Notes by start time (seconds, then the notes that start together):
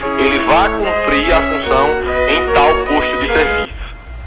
0.00 C#4 E4 G#4 C#5
0.40 A3 C#5
0.82 G#3 G#4 C5 D#5
1.22 C#4 C#5 E5
1.62 A#3 F#4 F#5
2.04 B3 B4 D#5
2.45 A#3 A#4 C#5
2.62 C#5
2.85 B3 B4 D#5
3.22 A#3 G#4 F5
3.46 G#3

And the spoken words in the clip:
ele vai cumprir a função em tal posto de serviço.